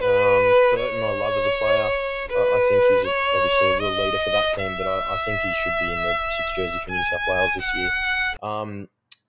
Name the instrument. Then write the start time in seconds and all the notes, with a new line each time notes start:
violin
0.00 B4
0.76 C#5
2.29 B4
3.04 C#5
3.79 D#5
4.58 E5
6.88 G#5
7.59 F#5